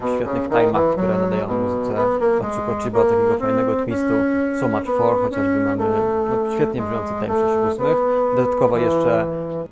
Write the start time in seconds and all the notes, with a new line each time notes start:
0.00 B2
0.25 C#3
0.49 D#3
0.72 E3
0.95 F#3
1.46 B2
1.95 B3
2.19 A#3
2.41 G#3
2.92 A#3
3.39 C4
3.88 C#4
4.85 B3
5.30 C#4
5.77 A3
6.77 G#3
7.27 A3
7.77 B3
8.73 E3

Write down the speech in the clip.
w świetnych timach, które nadają muzyce od Chiba takiego fajnego twistu w So Much For, chociażby mamy no, świetnie brzmiący time 6 ósmych, dodatkowo jeszcze